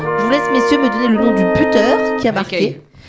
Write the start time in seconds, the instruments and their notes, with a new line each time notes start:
0.00 tuba A#3, trombone F4, horn A#4, trumpet D5
1.13 tuba C4, trombone D#4, horn A4, trumpet D#5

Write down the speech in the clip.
Je vous laisse, messieurs, me donner le nom du buteur qui a Harry marqué.